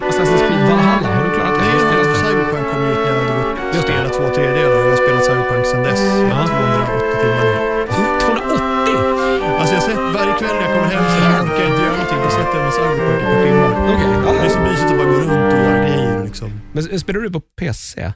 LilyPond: <<
  \new Staff \with { instrumentName = "oboe" } { \time 4/4 \tempo 4 = 118 b'4. cis''8 d''2~ | d''4 e''2 fis''4 | d''1~ | d''8 e''4 c''2 d''8~ |
d''8 e''4. f''8 g''4 dis''8 | d''8 c''4 f''4 g''4 f''8 | dis''8 d''4 c''4 d''8 c''8 ais'8 | a'2 g'2 | }
  \new Staff \with { instrumentName = "viola" } { \time 4/4 fis'4 g'4 a'2~ | a'2~ a'8 g'8 fis'4~ | fis'2.~ fis'8 g'8~ | g'8 b'4 a'2 g'8~ |
g'1~ | g'8 c''4 d''4 dis''8 d''8 c''8~ | c''4 ais'4 a'4 g'4~ | g'4 fis'4 d'2 | }
  \new Staff \with { instrumentName = "trombone" } { \time 4/4 d'4. e'8 fis'2~ | fis'4 cis'2. | b1~ | b8 e'2. d'8~ |
d'8 c'2 d'4 c'8 | d'8 dis'4 gis'4 ais'4 f'8~ | f'4. g'8 d'2 | dis'4 d'8 c'8 ais2 | }
  \new Staff \with { instrumentName = "cello" } { \time 4/4 b8 a8 g4 fis8 d4.~ | d4 a2 ais4 | b2.~ b8 g8~ | g8 gis4 a2 b8~ |
b8 c'2 b4 c'8 | ais8 gis8 g8 f4 dis4 a8~ | a8 ais4 e8 fis4 g4 | c4 d4 g,2 | }
>>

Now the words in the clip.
Assassin's Creed Valhalla, har du klarat det? Nej, Har det har jag inte. Cyberpunk kom ju ut när jag hade varit- Just det. spelat två tredjedelar och jag har spelat Cyberpunk sedan dess. Jag har Ja. 280 timmar nu. Oh, 280? Alltså jag sett varje kväll när jag kommer hem så orkar jag inte göra någonting. Då sätter jag mig Cyberpunk ett par timmar. Okej, ja, Det är så mysigt att bara gå runt och göra grejer. Och liksom, Men spelar du på PC?